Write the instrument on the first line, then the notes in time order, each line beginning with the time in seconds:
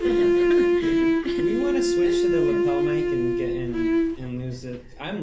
viola
0.00 F4
0.82 E4
1.25 F4
3.73 E4